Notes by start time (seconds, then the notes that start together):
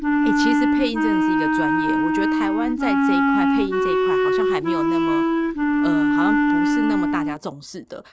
0.00 D4
0.91 D#4
2.76 C#4
3.68 F#4
4.61 E4
5.54 D4